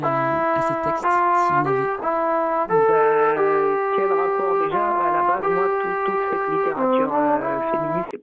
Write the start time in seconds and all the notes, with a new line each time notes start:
0.02 E4
1.02 F4
1.65 G4
2.02 E4
2.69 A4
3.36 G4
4.71 F4
5.42 G4
6.76 C4
7.08 D4
7.40 E4